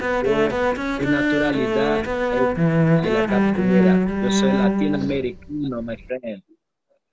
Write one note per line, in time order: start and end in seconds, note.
0.00 0.24 B3
0.24 0.50 A3
0.50 0.76 B3
0.76 1.01 C#4
1.03 1.53 D4
1.53 2.04 A3
2.05 2.55 B3
2.56 3.03 E3
3.03 3.28 A3
3.28 3.54 G3
3.57 4.07 F#3
4.07 5.08 G3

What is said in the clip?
yo, mi naturalidad es de la capoeira. Yo soy latinoamericano, my friend.